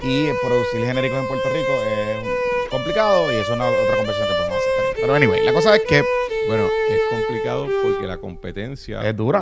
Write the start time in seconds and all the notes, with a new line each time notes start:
0.00 B4
0.91 C5
2.22 B4
2.70 D5
3.60 C5
4.04 D5
4.49 C5
4.95 A4
5.85 B4
6.29 A4
7.65 G4